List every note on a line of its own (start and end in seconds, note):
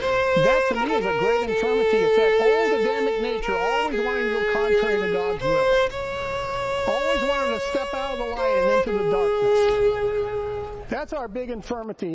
0.00 0.73 C5
0.73 0.86 A#4
0.88 1.00 A4
1.00 1.47 A#4
1.47 3.41 A4
3.41 3.90 A#4
3.91 5.38 G#4
5.40 5.89 C5
5.90 8.36 C#5
8.37 8.86 C5
8.86 10.82 G#4